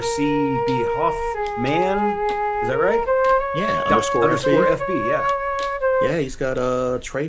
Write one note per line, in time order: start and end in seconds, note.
0.00 1.34 A#4
1.34 2.70 G#4
2.71 3.05 A#4
3.06 3.39 C5
3.39 4.41 C#5
4.42 4.76 C5
4.78 5.80 C#5
5.80 6.14 C5